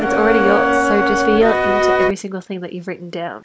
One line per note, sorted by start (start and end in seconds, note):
0.00 1.41 A#3
0.00 1.41 C#4
0.00 1.42 C#5
0.00 1.40 F#5
1.40 2.10 B3
1.40 2.10 F#4
1.40 2.10 B4
1.40 2.10 D#5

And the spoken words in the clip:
It's already yours. So just feel into every single thing that you've written down.